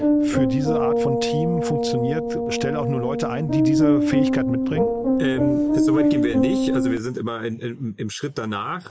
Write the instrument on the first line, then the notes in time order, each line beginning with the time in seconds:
tuba
0.00 D4
0.33 C4
0.64 A#3
3.49 D#4
3.79 D4
4.10 C4
4.75 A#3
5.04 C4
5.37 D4
5.68 D#4
5.97 D4
6.33 C4